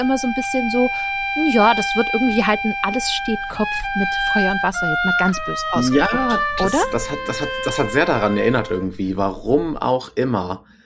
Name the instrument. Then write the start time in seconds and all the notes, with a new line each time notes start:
oboe
0.00 G5
3.55 G#5
3.83 G5
4.73 F5
5.32 D#5
5.90 D5
6.79 C5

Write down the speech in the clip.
immer so ein bisschen so, Ja, das wird irgendwie halt ein alles steht Kopf mit Feuer und Wasser, jetzt mal ganz bös ausgedrückt, ja, das, oder? Das hat, das, hat, das hat sehr daran erinnert irgendwie, warum auch immer.